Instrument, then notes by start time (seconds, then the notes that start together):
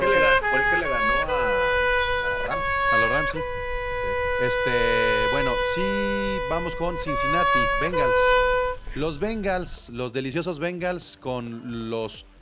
oboe
0.00 C5
0.41 G#4
0.83 C#5
1.27 B4
2.49 C#5
3.35 B4
7.06 C#5
7.92 B4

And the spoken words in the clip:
que le, gan- fue el que le ganó a, a Rams. a los Rams, sí. Sí. Este, bueno, sí vamos con Cincinnati, Bengals. Los Bengals, los deliciosos Bengals con los